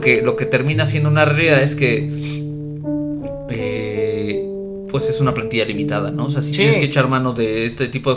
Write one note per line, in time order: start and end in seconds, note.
0.00 0.71 A3
0.71 1.41 A2
1.41 2.83 D3
2.83 3.19 D4
3.20 3.56 C#4
3.58 3.94 B3
3.94 4.29 A3
4.30 4.98 G3
4.98 5.69 A3
5.72 7.15 D3